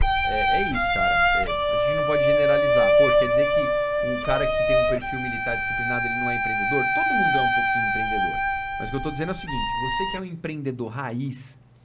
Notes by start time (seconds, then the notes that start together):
0.01 G5
0.74 F5
1.46 D5
4.24 D#5
5.00 G5
9.47 A#5